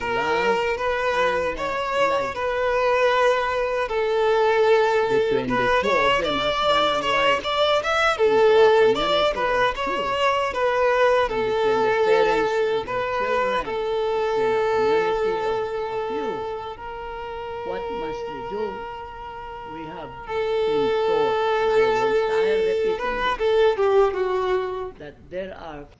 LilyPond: \new Staff \with { instrumentName = "violin" } { \time 4/4 \tempo 4 = 77 ais'4 b'4 cis''4 b'4~ | b'4 a'2 b'8 cis''8 | d''4 cis''8 d''8 e''8 a'4 d''8 | b'8 cis''4 b'4 a'4.~ |
a'8 b'4 a'2~ a'8~ | a'4. ais'2~ ais'8~ | ais'2 a'2~ | a'4. b'8 a'8 g'8 fis'4 | }